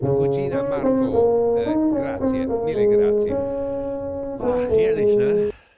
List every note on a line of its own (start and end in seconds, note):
0.02 0.51 C#3
0.51 0.79 C#4
0.83 1.10 C4
1.13 1.65 A#3
1.65 1.92 D#4
1.92 2.19 C#4
2.20 2.48 C4
2.49 2.73 A#3
2.73 3.28 G#3
3.29 4.39 C#4
4.42 4.69 B3
4.69 4.94 A3
4.94 5.49 G#3